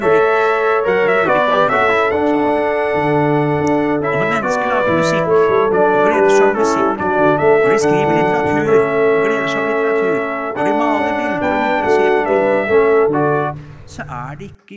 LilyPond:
<<
  \new Staff \with { instrumentName = "trumpet" } { \time 4/4 \tempo 4 = 142 e''2 fis''8 e''8 d''4 | e''4 fis''2.~ | fis''4. e''4 d''4.~ | d''8 cis''4 d''4 b'4 a'8~ |
a'8 d''4 e''4 fis''4.~ | fis''8 e''2.~ e''8~ | e''4 fis''2 g''4 | fis''4 e''2 d''4 | }
  \new Staff \with { instrumentName = "horn" } { \time 4/4 cis''2. b'4 | a'1~ | a'2~ a'8 b'4.~ | b'8 a'2 g'4 e'8~ |
e'8 fis'4 a'2~ a'8~ | a'1~ | a'2. b'4 | fis'4 b'4 a'2 | }
  \new Staff \with { instrumentName = "trombone" } { \time 4/4 a'2 ais'4 fis'8 g'8 | fis'8 e'8 d'2.~ | d'4. e'4 fis'4 e'8~ | e'4. d'2 cis'8~ |
cis'8 d'4. cis'8 d'4.~ | d'8 cis'2.~ cis'8~ | cis'4 d'2.~ | d'2 cis'4 fis'4 | }
  \new Staff \with { instrumentName = "tuba" } { \time 4/4 a2 fis4 b4 | cis'4 d'2 d4~ | d8 d'4 cis'4 b4 e8~ | e8 a8 g8 fis4 g4 a8 |
g8 fis8 d8 a4 d8 e8 fis8 | d8 a2.~ a8~ | a4 d'4 cis'4 b4 | a4 g4 a4 d4 | }
>>